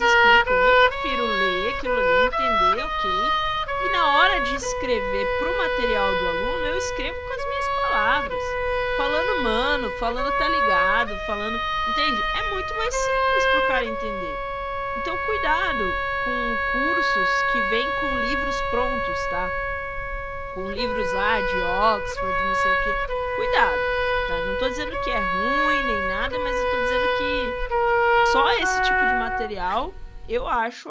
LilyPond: \new Staff \with { instrumentName = "oboe" } { \time 4/4 \tempo 4 = 65 ais'8 b'8 cis''4 b'8 e''8 dis''4 | cis''4 b'2. | cis''4 b'2 cis''4 | dis''2 c''4 cis''4~ |
cis''1~ | cis''2~ cis''8 b'4. | cis''4 b'2 cis''4~ | cis''8 b'4. ais'4 fis'4 | }